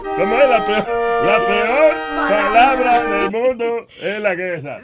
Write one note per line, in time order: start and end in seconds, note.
0.00 0.85 D#4
0.00 0.41 G4
0.00 0.86 D#5
0.00 0.84 G5
0.43 0.84 G#4
0.84 1.67 A#3
0.84 2.48 A#4
0.84 1.66 D5
0.84 1.66 F5
1.66 2.07 D#4
1.66 2.90 D#5
1.66 3.30 G5
2.07 2.48 D4
2.48 2.89 C4
2.48 3.30 D#4
2.89 3.30 A#3
2.89 3.30 D5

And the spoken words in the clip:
¿Cómo es la peor? La peor palabra del mundo es la guerra.